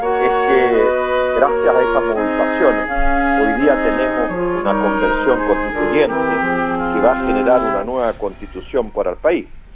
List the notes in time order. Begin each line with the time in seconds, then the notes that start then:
0.00 A#3 F#4 C#5 F#5
0.71 B3 B4 D#5
1.43 A#3 A#4 C#5
1.82 F4
2.14 C4 D#4 G#4 D#5
2.86 C#4 F5
3.58 C4 D#4 D#5
4.28 F3 C#5
4.35 F4
4.62 G3 D#4 A#4
4.99 G#3 C5
5.37 G#4
5.72 D3 F4 A#4
6.06 E3 C4 G4
6.41 F3 G#4
6.78 F4
7.16 C3 G4
7.50 E4